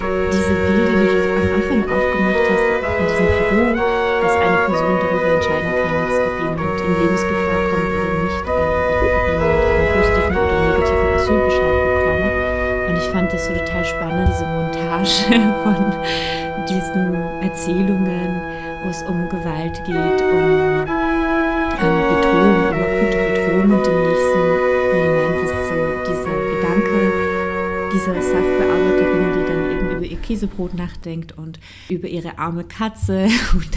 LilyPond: <<
  \new Staff \with { instrumentName = "trumpet" } { \time 4/4 \tempo 4 = 64 cis''2 dis''4 e''4 | fis''8 f''8 dis''2 cis''4~ | cis''4 dis''4 e''4 fis''8 e''8 | dis''2 e''4 g''4~ |
g''2~ g''16 gis''4.~ gis''16~ | gis''4~ gis''16 fis''4 gis''4 fis''8.~ | fis''16 e''4 dis''2~ dis''8. | cis''2 b'2 | }
  \new Staff \with { instrumentName = "viola" } { \time 4/4 ais'2 b'2 | cis''4. b'16 ais'16 b'4 ais'4~ | ais'4 b'2 cis''4 | b'1~ |
b'1~ | b'2.~ b'16 cis''8.~ | cis''16 ais'4 b'2~ b'8. | ais'2 fis'2 | }
  \new Staff \with { instrumentName = "viola" } { \time 4/4 fis'2. gis'4 | fis'1~ | fis'2 gis'4 fis'4~ | fis'2 e'2~ |
e'1~ | e'4~ e'16 fis'4 e'4 cis'8.~ | cis'16 fis'2.~ fis'8.~ | fis'2 d'2 | }
  \new Staff \with { instrumentName = "bassoon" } { \time 4/4 fis2 b8 ais8 gis4 | ais4 b4 b,4 fis4~ | fis4 b4 ais8 gis8 ais4 | b4 b,4 e2~ |
e1~ | e4~ e16 dis'4 e'4 ais8.~ | ais16 fis4 b4.~ b16 b,4 | fis2 b,2 | }
>>